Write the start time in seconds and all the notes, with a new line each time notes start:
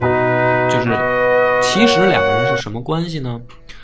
0.00 B2 D#4 F#4 B4
0.86 B3 F#4 B4 D#5
1.73 A#3 C#5 F#5